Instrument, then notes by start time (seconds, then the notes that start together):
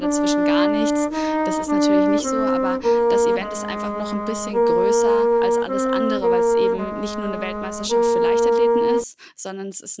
bassoon
0.00 D4
1.11 D#4
1.66 D4
2.22 C4
2.82 A#3
3.39 G#3
4.52 A#3
5.66 C4
6.21 A#3
6.76 G#3
7.88 A#3